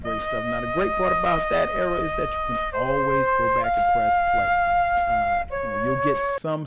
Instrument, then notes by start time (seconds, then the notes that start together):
flute
0.03 D#5
2.73 C5
3.63 F5
5.50 C#5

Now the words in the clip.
great stuff. Now, the great part about that era is that you can always go back and press play. Uh, you know, you'll get some